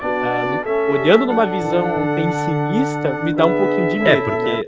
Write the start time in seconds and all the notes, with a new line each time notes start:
0.00 B3 D4 F#4 D5
0.62 A3 C#4 A4 E5
0.97 G3
1.24 F#3 D4 F#5
1.62 E3
1.95 D3
3.19 D4
3.35 B3 G#4 E5
3.97 C#4 E4 A4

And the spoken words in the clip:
uh, olhando numa visão pessimista, me dá um pouquinho de medo. É, porque né?